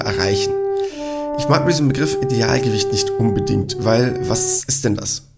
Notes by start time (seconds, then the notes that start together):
0.00 G4
0.90 D4
1.86 G4
3.68 F#4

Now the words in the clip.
erreichen. Ich mag mit diesem Begriff Idealgewicht nicht unbedingt, weil was ist denn das?